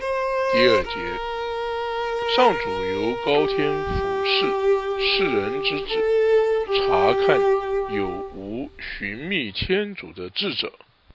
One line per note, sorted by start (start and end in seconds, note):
0.00 0.83 C5
0.84 3.34 A#4
3.35 5.85 G4
5.88 6.66 A4
6.66 8.33 G4